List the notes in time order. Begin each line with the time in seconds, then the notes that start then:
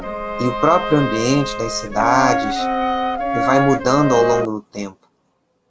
0.00 G#3 G#4 C5 D#5
1.90 C#4 C#5 F5
2.41 F#5
2.55 C4 D#5
3.16 C#4 C#5 F5
3.79 G#3 C5 D#5
4.13 F#4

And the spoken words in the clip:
E o próprio ambiente das cidades, vai mudando ao longo do tempo.